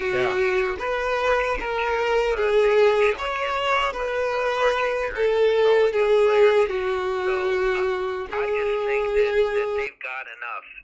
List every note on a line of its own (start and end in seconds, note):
0.00 0.76 F#4
0.79 1.58 B4
1.59 2.36 A#4
2.36 3.15 G#4
3.18 3.92 C#5
3.92 5.11 B4
5.15 5.92 A4
5.92 6.69 G#4
6.69 8.27 F#4
8.30 9.87 G#4